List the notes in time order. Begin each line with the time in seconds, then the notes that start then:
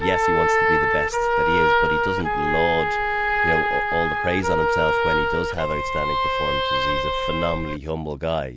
0.00 A4
1.12 A#4
2.23 G#4
4.42 A#4
5.57 C5